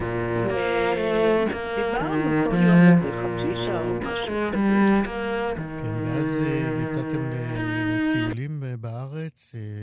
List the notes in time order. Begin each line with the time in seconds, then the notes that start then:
0.00 A#2
0.49 A#3
0.96 A3
1.52 A#3
2.00 D#3
2.51 F3
3.00 A#2
4.03 A#3
4.27 G#3
4.54 G3
5.05 A#3
5.57 D#3
7.55 D#4